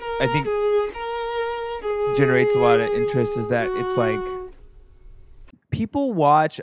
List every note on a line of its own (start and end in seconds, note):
0.00 0.44 A#4
0.44 0.89 G#4
0.93 1.81 A#4
1.81 3.58 G#4
3.58 4.48 F#4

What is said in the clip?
I think generates a lot of interest is that it's like people watch.